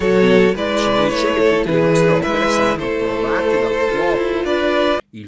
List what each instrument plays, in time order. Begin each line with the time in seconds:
0.00 cello F#3, viola F#4, violin A4 C#5
0.55 cello G#3, viola E4, violin B4 D5
1.08 cello A3, violin C#5
1.37 violin A4
1.65 cello E3, violin G#4 B4
2.22 cello G#3, violin B4 E5
2.77 cello A3, violin A4 C5
3.89 cello F4, viola F4
4.17 cello E4
4.44 cello D4, violin B4 D5